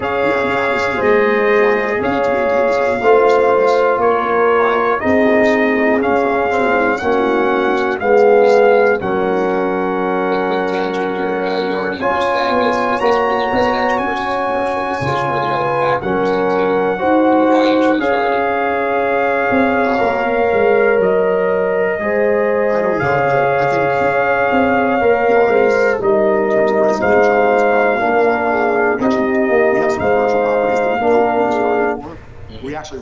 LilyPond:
<<
  \new Staff \with { instrumentName = "trumpet" } { \time 4/4 \tempo 4 = 60 f''4 dis''4 f''2 | cis''4 dis''4 f''4 fis''4 | f''4 fis''2. | gis''4 ais''4 gis''2 |
fis''2 f''2~ | f''4 dis''2 f''4~ | f''2 dis''4 f''4~ | f''4 dis''4 f''2 | }
  \new Staff \with { instrumentName = "horn" } { \time 4/4 cis''4 c''4 cis''4 c''4 | ais'4 gis'2 fis'4 | gis'4 ais'2. | cis''2.~ cis''8 b'8 |
ais'4 c''4 cis''2~ | cis''2 c''4 cis''4~ | cis''4. c''8 ais'4 c''4 | ais'8 gis'8 g'4 c''4 ais'8 gis'8 | }
  \new Staff \with { instrumentName = "trombone" } { \time 4/4 gis'2. f'4~ | f'4 dis'4 cis'8 c'8 cis'4 | b4 cis'2. | f'4 fis'2 f'4 |
cis'4 fis'4 gis'2 | ais'2 gis'2~ | gis'4 ais'4 dis'2 | d'4 dis'2 d'4 | }
  \new Staff \with { instrumentName = "tuba" } { \time 4/4 cis'4 gis4 cis'4 a4 | ais4 c'4 cis'4 ais4 | gis4 fis2. | cis'8 b8 ais8 b8 cis'4 cis4 |
fis4 dis'4 cis'4. c'8 | ais8 gis8 fis4 gis4 cis4 | cis'8 c'8 ais8 gis8 g4 gis4 | ais4 c'8 ais8 gis4 ais4 | }
>>